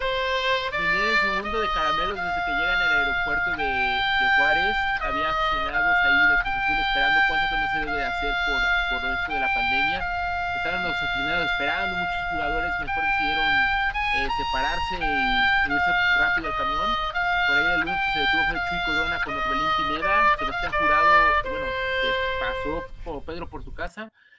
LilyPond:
\new Staff \with { instrumentName = "oboe" } { \time 4/4 \tempo 4 = 84 c''4 d''4 dis''4 f''4~ | f''4 g''2 dis''4 | f''4 g''2 f''4~ | f''4 g''4 f''2~ |
f''2 g''4. gis''8 | ais''4 g''4 f''4 dis''4 | f''4 g''4 f''4 dis''4 | d''8 dis''16 f''16 d''4 c''2 | }